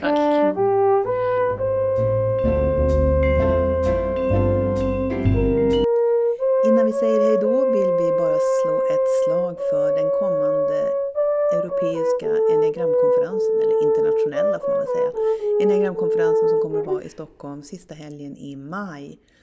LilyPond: \new Staff \with { instrumentName = "horn" } { \time 4/4 \tempo 4 = 113 d'4 g'4 b'4 c''4~ | c''1~ | c''2 ais'2 | c''4 cis''4 c''2~ |
c''2 cis''2~ | cis''4 d''4 cis''8 b'8 a'4 | b'4 a'2 d''8 cis''8 | b'8 a'8 gis'4 a'4. gis'16 fis'16 | }